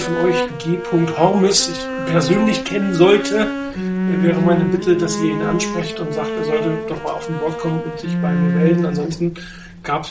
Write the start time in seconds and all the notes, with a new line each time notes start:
0.00 B3
0.49 A#3
1.58 C4
2.65 C#4
3.75 F#3
4.79 G#3
5.83 A3
6.96 A#3
8.03 F3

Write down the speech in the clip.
von euch G. Hormus persönlich kennen sollte, äh, wäre meine Bitte, dass ihr ihn ansprecht und sagt, er sollte doch mal auf den Bord kommen und sich bei mir melden. Ansonsten gab es